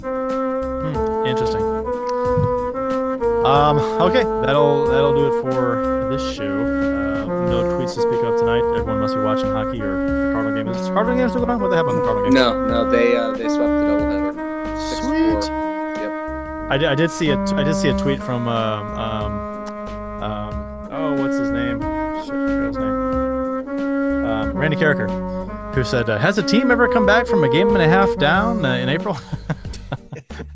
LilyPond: \new Staff \with { instrumentName = "bassoon" } { \time 4/4 \tempo 4 = 66 c'4 a4 b4 c'8 ais8 | a4 ais4 c'4 cis'4 | f8. ais4 c'4 cis'4 fis16~ | fis8. b4 c'4 d'4 dis'16~ |
dis'2. g4 | gis2. cis'4 | dis'8 cis'8 c'4 cis'4 fis4 | gis4 cis'8 b8 ais4 fis4 | }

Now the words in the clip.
Hmm, interesting. Um, okay, that'll that'll do it for this show. Um, no tweets to speak of tonight. Everyone must be watching hockey or the Cardinal game. Is the Cardinal game still going on? What the happened in the Cardinal game? no, no, they uh, they swept the doubleheader. Six Sweet. Four. Yep. I did, I did see a t- I did see a tweet from um um um oh what's his name? Shit, I forgot his name. Um, Randy Karraker, who said, uh, "Has a team ever come back from a game and a half down uh, in April?"